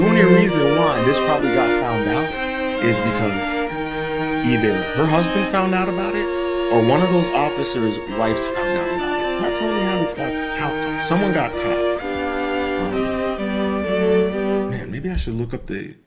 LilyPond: <<
  \new Staff \with { instrumentName = "violin" } { \time 4/4 \tempo 4 = 130 c''4 d''4 dis''4 f''4 | g''2 f''2 | g''2. gis''4 | ais''1~ |
ais''2~ ais''8 a''4.~ | a''8 ais''4. g''2~ | g''4 d''4 f''2 | dis''4 d''2. | }
  \new Staff \with { instrumentName = "violin" } { \time 4/4 a'4 ais'4 c''4 ais'4~ | ais'4 c''2 ais'4~ | ais'2 dis''2 | cis''1~ |
cis''4. c''2 d''8~ | d''2 ais'2~ | ais'2 g'2~ | g'2 a'4 g'4 | }
  \new Staff \with { instrumentName = "viola" } { \time 4/4 f'2 g'4 f'4 | dis'2. d'4 | dis'2 ais'4 dis'4 | f'1~ |
f'4. g'4 f'4.~ | f'2 dis'2~ | dis'4 f'4 d'2 | c'4 b4 a4 b4 | }
  \new Staff \with { instrumentName = "cello" } { \time 4/4 f4 ais4 c'4 d'4 | dis'4 c'4 gis4 ais4 | dis2 dis'8 d'8 c'4 | ais1~ |
ais4. e'4 f'8 e'8 d'8 | c'8 ais4. dis'4 dis4~ | dis4 ais4 b2 | c'4 g4 fis4 g4 | }
>>